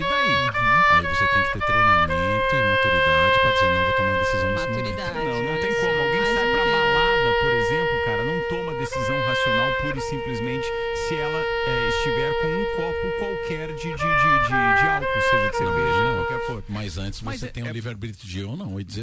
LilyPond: \new Staff \with { instrumentName = "oboe" } { \time 4/4 \tempo 4 = 116 cis''4 d''4 cis''4 d''4 | c''1~ | c''2 ais'2~ | ais'1~ |
ais'4~ ais'16 c''2 ais'8.~ | ais'1~ | ais'2. d''4 | g'4 c''4 ais'2 | }